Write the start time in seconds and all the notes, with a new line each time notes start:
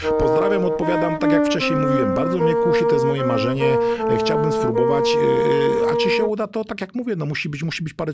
0.01 D#3
0.80 D#4
1.19 D4
1.59 C4
2.38 A#3
3.16 C4
3.58 A#3
3.97 A3
4.73 A#3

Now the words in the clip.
pozdrawiam, odpowiadam, tak jak wcześniej mówiłem, bardzo mnie kusi, to jest moje marzenie, e, chciałbym spróbować, e, e, a czy się uda, to tak jak mówię, no musi być, musi być parę